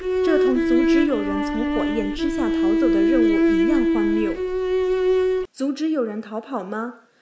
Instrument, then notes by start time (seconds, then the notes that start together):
viola
0.00 F#4
0.54 E4
1.09 D4
2.18 E4
4.35 F#4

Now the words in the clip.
这同阻止有人从火焰之下逃走的任务一样荒谬。阻止有人逃跑吗？